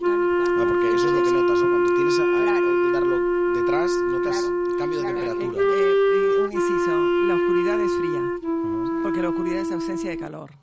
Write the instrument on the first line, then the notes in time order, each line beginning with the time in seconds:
clarinet
0.00 F4
5.56 G4
6.52 F4
8.40 E4